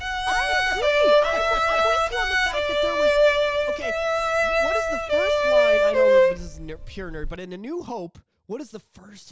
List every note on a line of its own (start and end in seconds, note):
0.00 0.82 F#5
0.82 1.24 D5
1.24 2.09 E5
2.11 2.53 F#5
2.53 3.80 D5
3.81 5.09 E5
5.09 5.93 D5
5.93 6.36 C5